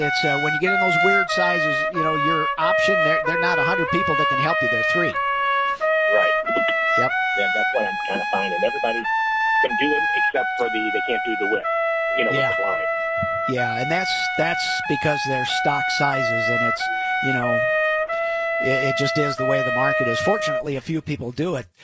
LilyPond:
\new Staff \with { instrumentName = "trumpet" } { \time 4/4 \tempo 4 = 93 fis''4 f''4 dis''4 cis''4 | dis''4 b'4 cis''4 dis''4 | cis''4 dis''4 e''4 fis''4 | gis''2 a''4 gis''4 |
fis''2 e''2~ | e''4 fis''2 gis''4 | fis''4 e''4 fis''4 dis''4 | e''2 dis''2 | }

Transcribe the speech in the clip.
It's uh, when you get in those weird sizes, you know, your option. They're they're not hundred people that can help you. They're three. Right. Yep. Yeah, that's what I'm kind of finding. Everybody can do them except for the they can't do the width. You know, Yeah. with the blind. Yeah, and that's that's because they're stock sizes, and it's you know, it, it just is the way the market is. Fortunately, a few people do it,